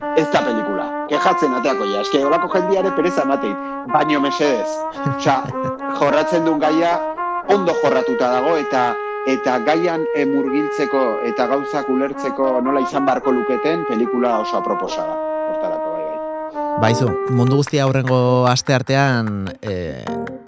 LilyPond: \new Staff \with { instrumentName = "trombone" } { \time 4/4 \tempo 4 = 109 d'2 f'4 g'4 | f'8 dis'8 cis'2 f'4 | dis'4 cis'4 c'8 cis'8 dis'4 | cis'8 dis'8 f'8 cis'8 ais'4 gis'4~ |
gis'2 ais'4 gis'4~ | gis'2 cis'8 dis'8 f'8 fis'8 | gis'4. g'8 f'4 dis'4~ | dis'2 d'4 g'4 | }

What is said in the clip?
ez da pelikula. Kejatzen ateako ja. Eske, olako jendiare pereza emateit. Baino mesedez. Osea, jorratzen duen gaia ondo jorratuta dago eta eta gaian e, murgiltzeko eta gauzak ulertzeko nola izan barko luketen pelikula oso aproposa da. Hortarako, bai, bai. Baizu, mundu guztia aurrengo aste artean e,